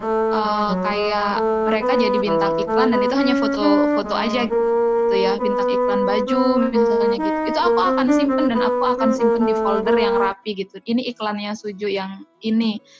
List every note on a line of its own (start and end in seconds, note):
0.00 0.42 A3
0.44 0.66 G#3
0.68 0.90 F#3
0.90 1.33 G#3
1.33 1.78 A3
1.79 2.24 B3
2.24 2.66 E3
2.66 2.88 A3
2.90 3.12 B3
3.14 3.58 C#4
3.60 4.03 D4
4.03 4.47 G#3
4.49 5.37 A#3
5.37 6.26 B3
6.26 6.70 C4
6.72 7.17 A#3
7.17 7.61 D#4
7.63 7.83 A#3
7.83 8.05 C4
8.06 8.27 D4
8.27 8.50 C4
8.53 8.97 B3
8.97 9.18 C4
9.18 9.38 A#3
9.38 9.83 A3
9.83 10.28 A#3